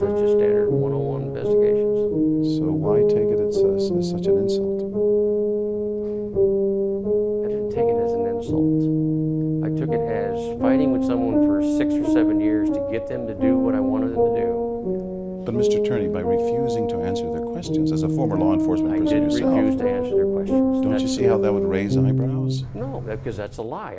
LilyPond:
\new Staff \with { instrumentName = "tuba" } { \time 4/4 \tempo 4 = 85 gis4 cis4 gis4 dis4 | gis4 g8 f8 g4 gis4~ | gis4 g4 gis4 ais4 | dis2 ais4 c'4 |
d'4 dis'4 cis'4 c'4 | ais4 fis4 gis4 ais4~ | ais4 dis4 dis'4 d'8 c'8 | b8 g8 c'4 g4 c4 | }